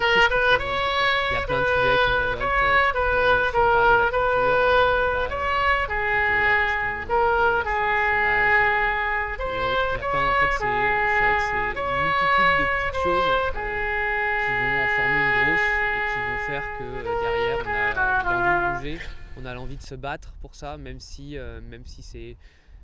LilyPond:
\new Staff \with { instrumentName = "oboe" } { \time 4/4 \tempo 4 = 102 ais'8 b'8 cis''4. b'4. | cis''4 b'4 ais'4 b'4~ | b'4 cis''4 gis'2 | ais'4 gis'2. |
c''4 cis''4 gis'2 | cis''2 c''4 gis'4~ | gis'1~ | gis'4 ais'4 gis'8 fis'8 f'4 | }